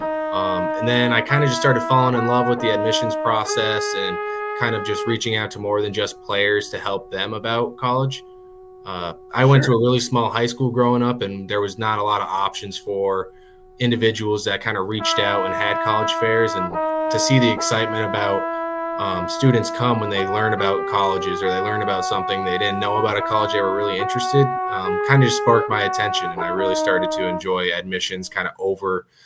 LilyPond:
\new Staff \with { instrumentName = "trombone" } { \time 4/4 \tempo 4 = 70 dis'4. e'4 fis'8 dis'4 | gis'2 fis'2~ | fis'1~ | fis'1~ |
fis'4. e'2 dis'8~ | dis'8 e'2. fis'8 | g'4 fis'2 e'4 | fis'4 gis'4 fis'8. e'16 dis'4 | }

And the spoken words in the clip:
Um, and then I kind of just started falling in love with the admissions process and kind of just reaching out to more than just players to help them about college. Uh, I went to a really small high school growing up, and there was not a lot of options for individuals that kind of reached out and had college fairs. And to see the excitement about um, students come when they learn about colleges or they learn about something they didn't know about a college they were really interested, um, kind of just sparked my attention. And I really started to enjoy admissions kind of over